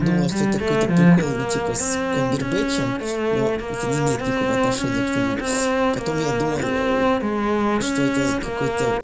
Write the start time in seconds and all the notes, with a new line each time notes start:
0.00 F3
0.31 G3
0.59 A3
0.88 F3
1.20 A#3
1.79 C4
2.41 C#4
3.00 A3
3.59 A#3
4.19 C4
4.78 C#4
5.40 C4
5.97 A#3
6.62 C4
7.21 G#3
7.81 C#4
8.42 A#3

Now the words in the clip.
думал, что это какой-то прикол, ну, типа, с Камбербэтчем, но это не имеет никакого отношения к нему. Потом я думал, э, что это какой-то